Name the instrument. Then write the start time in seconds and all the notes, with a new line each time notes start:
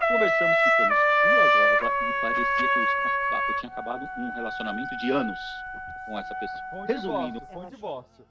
trumpet
0.00 E5
0.89 D5
1.81 C#5
3.63 F#5